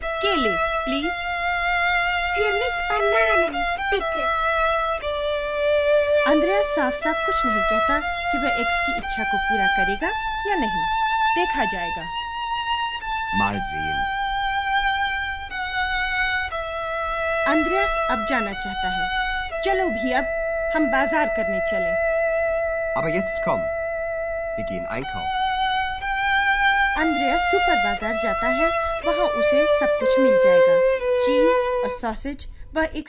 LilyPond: \new Staff \with { instrumentName = "violin" } { \time 4/4 \tempo 4 = 60 e''4 f''2 e''8 f''16 g''16 | e''4 d''2 e''4 | f''4 g''4 a''2 | ais''4 a''8 g''2 fis''8~ |
fis''8 e''2 fis''4 e''8~ | e''1~ | e''4 fis''4 g''4 f''4 | e''4 d''4 c''4 b'4 | }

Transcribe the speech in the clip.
केले please Für mich Bananen, bitte. Andreas साफ़ साफ़ कुछ नहीं कहता कि वह एक्स की इच्छा को पूरा करेगा या नहीं देखा जाएगा Mal sehen. अंद्रयास अब जाना चाहता है। चलो भी अब हम बाज़ार करने चलें। Aber jetzt komm. Wir gehen einkaufen. Andreas super बाज़ार जाता है वहाँ उसे सब कुछ मिल जाएगा। चीज़ और सॉसेज वह एक